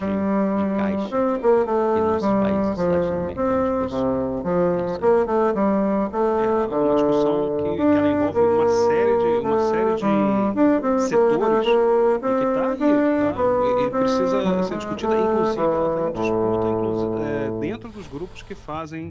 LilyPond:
\new Staff \with { instrumentName = "bassoon" } { \time 4/4 \tempo 4 = 108 g2 c'8 ais8 a4 | g4 f4 c'4 c4 | f4 ais8 a8 g4 a4 | d2 d'4 ais4~ |
ais4 a4 g4 d'8 c'8 | ais8 a8 ais4 c'4 d'4 | b4 c'4 fis8 gis8 a4 | e4 a,2. | }